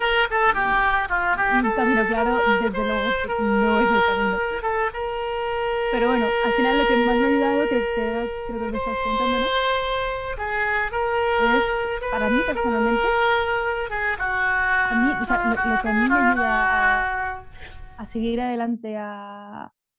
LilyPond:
\new Staff \with { instrumentName = "oboe" } { \time 4/4 \tempo 4 = 110 ais'8 a'8 g'4 f'8 g'8 a'4 | ais'4 c''4 ais'2~ | ais'8 a'8 ais'2.~ | ais'1 |
c''2. gis'4 | ais'2 b'4 ais'4~ | ais'4. gis'8 fis'2 | f'8 fis'8 gis'8 f'8 fis'2 | }